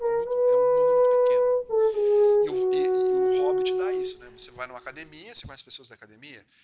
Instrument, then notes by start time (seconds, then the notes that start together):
horn
0.00 A#4
0.26 B4
1.69 A4
1.93 G#4
2.48 F#4